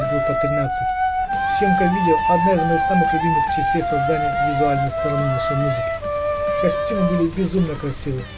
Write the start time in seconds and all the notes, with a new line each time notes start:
0.00 E5
0.63 F#5
1.27 G5
1.91 A5
2.56 G5
3.19 A5
3.47 G5
3.79 F5
4.89 E5
6.00 D5